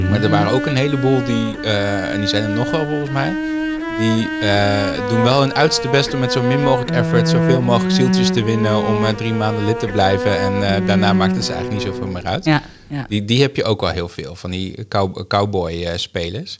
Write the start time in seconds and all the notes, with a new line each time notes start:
0.00 D4
0.77 C#4
1.55 D4
3.06 D#4
3.80 E4
4.18 D#4
4.59 C#4
4.95 B3
5.32 A#3
6.10 B3
6.87 E3
7.60 F#3
8.39 G#3
9.12 A#3
9.90 B3
10.67 F#3
11.40 B2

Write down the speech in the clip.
Mhm. Maar er waren ook een heleboel die, eh, en die zijn er nog wel volgens mij, die eh, doen wel hun uiterste best om met zo min mogelijk effort zoveel mogelijk zieltjes te winnen om eh, drie maanden lid te blijven. En eh, daarna maakt het ze eigenlijk niet zoveel meer uit. Ja, ja. Die, die heb je ook wel heel veel, van die cow- cowboy-spelers.